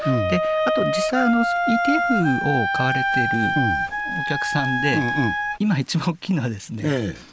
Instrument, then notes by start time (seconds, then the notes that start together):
clarinet
0.00 D#5
1.13 F5
2.23 G5
3.89 G#5